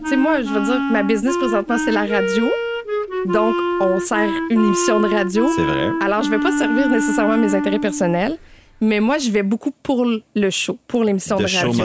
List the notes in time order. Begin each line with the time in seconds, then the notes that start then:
0.00 D#4
0.42 C#4
1.23 F4
1.65 D#4
2.06 A#4
2.85 G#4
3.08 F#4
3.26 F4
4.10 E4
4.53 F4
5.32 E4
6.16 D4